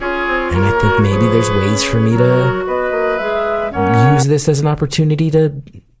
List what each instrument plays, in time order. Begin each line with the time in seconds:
0.00 bassoon C#4, clarinet F4, oboe G#4, flute C#5
0.27 bassoon C4
0.53 bassoon A#3, oboe A#4
0.80 clarinet F#4
1.03 oboe B4
1.09 bassoon F3, clarinet G#4
1.59 bassoon C#3
2.11 bassoon F#3, clarinet F#4, oboe A#4
2.66 bassoon B3, oboe B4, flute D#5
2.91 bassoon A#3
3.18 bassoon G#3, clarinet G#4, flute E5
3.69 bassoon A#3, clarinet C#4, oboe C#5, flute F#5